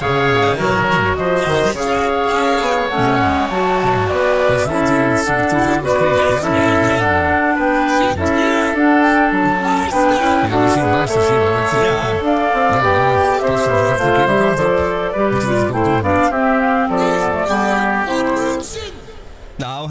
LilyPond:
<<
  \new Staff \with { instrumentName = "flute" } { \time 4/4 \tempo 4 = 103 f''4 cis''4 dis''4 f''4~ | f''4 fis''4 a''4 d''4 | e''4 fis''4 d''4 e''4 | fis''4 g''4 e''4 fis''8 g''8 |
a''4 g''4 fis''4 e''4~ | e''4 f''4 g''4 e''4 | f''8 e''8 d''2 g''8 f''8 | e''8 f''8 d''2 c''4 | }
  \new Staff \with { instrumentName = "oboe" } { \time 4/4 cis''4 ais'4 c''4 cis''4~ | cis''2. b'4 | a'2 b'4 a'4~ | a'4 b'4 a'2~ |
a'4 b'4 a'8 b'8 cis''4~ | cis''4 d''2 c''4~ | c''2 b'4 c''8 d''8 | g'4 a'4 g'2 | }
  \new Staff \with { instrumentName = "clarinet" } { \time 4/4 gis'4 fis'2 gis'4~ | gis'4 cis'4 fis'2 | e'4 d'8 e'8 fis'4 e'4 | d'2 e'4 d'4~ |
d'8 cis'8 d'8 e'8 fis'8 gis'8 a'4~ | a'2 g'2 | f'8 g'8 a'4 g'8 f'8 e'8 d'8 | c'4. b16 a16 b4 e'4 | }
  \new Staff \with { instrumentName = "bassoon" } { \time 4/4 cis4 fis4 f8 dis8 cis4 | cis'8 b8 a8 gis8 fis4 b4 | cis'4 d'4 b4 cis'4 | d'4 b4 cis'4 d'4 |
fis4 b8 cis'8 d'4 a4~ | a4 d'8 c'8 b4 c'8 b8 | a8 g8 f4 g4 a8 b8 | c'4 f4 g4 c4 | }
>>